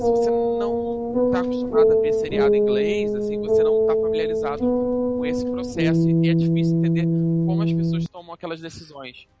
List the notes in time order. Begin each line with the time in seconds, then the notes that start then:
0.00 A#3
1.13 B3
1.71 A3
2.31 G#3
3.46 A3
4.59 B3
5.75 E3